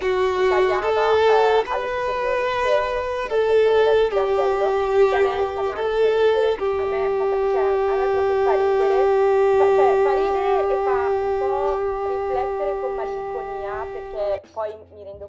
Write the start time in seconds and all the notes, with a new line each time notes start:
0.01 F#4
0.82 A4
1.66 B4
3.29 A4
4.11 G4
5.76 A4
6.58 G4